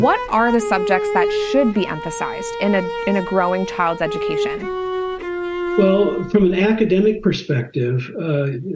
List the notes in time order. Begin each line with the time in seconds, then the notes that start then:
0.00 B4
0.34 A#4
0.58 G#4
1.74 A#4
4.02 G#4
4.62 F#4
5.21 F4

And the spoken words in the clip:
What are the subjects that should be emphasized in a, in a growing child's education? Well, from an academic perspective, uh,